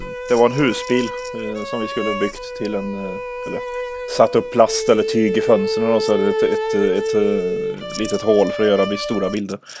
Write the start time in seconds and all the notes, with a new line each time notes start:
0.00 B4
1.54 C#5
2.34 B4
4.65 A4
7.80 D5